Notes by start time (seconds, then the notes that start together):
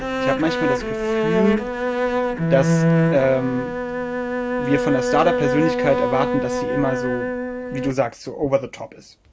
0.00 C4
0.40 B3
0.81 A3
1.58 B3
2.38 E3
3.15 B3